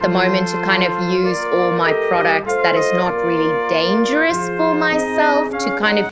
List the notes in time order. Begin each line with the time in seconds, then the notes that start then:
0.00 F3 F4 A4 C5
1.22 A#3 A#4 D5
1.81 A3 G4 D#5
2.14 G3
2.44 A3 F4 C5 F5
2.75 D#5
3.04 A#3 A#4 D5
4.28 F3 G#4 C5
4.89 C4 D#4 D#5
5.50 C#4 F5
5.82 D#4 F#5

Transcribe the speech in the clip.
the moment to kind of use all my products that is not really dangerous for myself to kind of